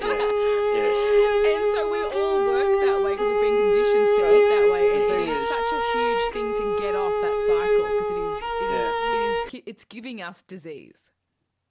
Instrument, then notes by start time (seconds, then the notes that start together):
violin
0.00 G#4
2.13 G4
3.17 G#4
5.27 A#4
6.33 G#4
8.40 A#4